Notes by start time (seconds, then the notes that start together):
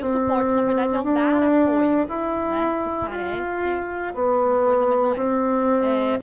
0.00 C4
1.03 D4
2.08 E4
3.10 F4
4.14 B3
5.15 C4